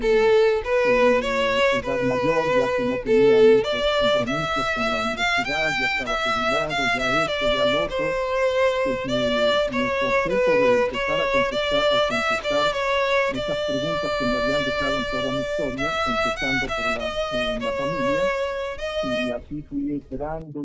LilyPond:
\new Staff \with { instrumentName = "violin" } { \time 4/4 \tempo 4 = 99 a'4 b'4 cis''4 b'4~ | b'4 a'4 d''4 e''4~ | e''8 f''8 g''4 e''4 f''8 e''8 | d''4 c''2 d''4 |
cis''4 b'4 cis''4 d''4 | e''8 d''8 cis''4 d''2~ | d''2 e''4 fis''8 e''8 | dis''4 cis''2 dis''4 | }